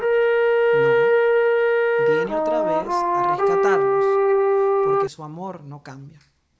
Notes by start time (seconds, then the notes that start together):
0.00 A#4
2.27 D#4
2.85 F4
3.38 G4